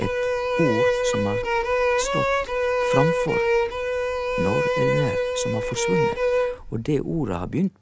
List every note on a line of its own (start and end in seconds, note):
0.00 1.43 B4
1.43 1.63 A#4
1.63 2.04 B4
2.04 2.45 C#5
2.47 3.27 B4
3.27 3.68 A#4
3.70 5.74 B4
5.74 6.15 A#4
6.15 6.56 B4